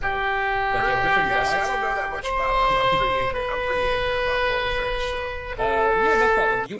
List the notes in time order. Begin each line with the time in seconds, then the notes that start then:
0.02 G4
2.23 C5
3.33 B4
5.58 A4